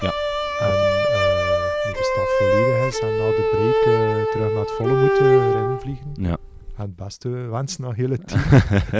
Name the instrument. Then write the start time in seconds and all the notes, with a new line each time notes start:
violin
0.00 D5
1.94 C5
2.93 A4
4.82 G4